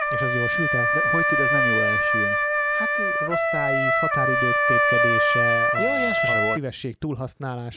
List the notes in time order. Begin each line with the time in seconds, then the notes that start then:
0.00 D5
3.30 E5
4.10 D5
5.74 E5